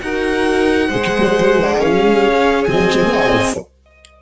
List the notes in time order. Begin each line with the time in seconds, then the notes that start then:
0.00 D#4 F#4 A#4 F#5
0.88 G#3 G#4 C5
1.78 C#4 C#5 F5
2.63 C4 G#5
2.70 D#5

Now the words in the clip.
do que propõe lá o, o roqueiro alfa.